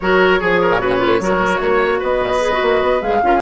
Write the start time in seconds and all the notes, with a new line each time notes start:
0.00 F#3 F#4 A#4 C#5
0.39 F3 G#4
0.61 A#4
0.78 C#3 F#4 B4
0.98 F4
1.20 F#3 F#4 A#4
1.60 A#3 C#5
1.99 B3 B4 D#5
2.41 G#4
2.52 F#4
2.61 A#3
2.82 B3
3.01 G#3 G#4 F5
3.22 C#4 F4 A#4
3.34 G#4